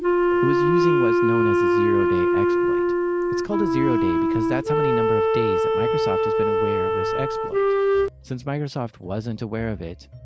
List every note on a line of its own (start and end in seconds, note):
0.00 3.46 F4
3.48 4.63 E4
4.63 7.51 A4
7.51 8.08 G4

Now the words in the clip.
It was using what's known as a zero day exploit. It's called a zero day because that's how many number of days that Microsoft has been aware of this exploit. Since Microsoft wasn't aware of it,